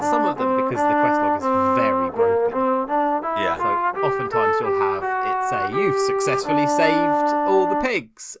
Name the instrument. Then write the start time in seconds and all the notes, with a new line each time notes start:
trombone
0.00 D4
0.37 C4
0.73 D4
1.40 C4
2.15 A#3
2.51 C4
2.87 D4
3.22 E4
3.58 F4
3.94 G4
4.31 A4
4.64 G4
5.01 F#4
5.72 G4
6.44 D4